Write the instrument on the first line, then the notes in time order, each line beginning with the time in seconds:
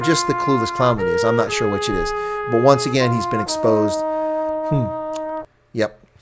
trombone
0.00 F4
0.97 A#4
1.47 G#4
2.99 F4
3.46 D#4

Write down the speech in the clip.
just the clueless clown that he is. I'm not sure which it is. But once again, he's been exposed. Hmm. Yep.